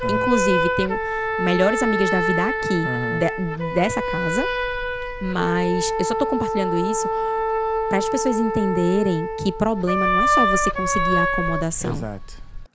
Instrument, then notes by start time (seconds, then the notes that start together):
oboe
0.00 B4
0.89 A4
3.59 B4
5.36 A4
9.86 D5
10.74 C#5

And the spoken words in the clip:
Inclusive, tenho melhores amigas da vida aqui, de- dessa casa. Mas eu só tô compartilhando isso para as pessoas entenderem que problema não é só você conseguir a acomodação. Exato.